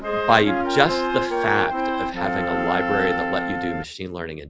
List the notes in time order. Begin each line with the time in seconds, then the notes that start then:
0.00 G#3 G#4 C5 D#5
0.39 C#4 F4 G#4 F5
0.64 A#4 G5
0.86 C4 C5 G#5
1.28 A#3 C#5 G5
1.69 C4 E4 C5
2.12 F3 C4 A4 F5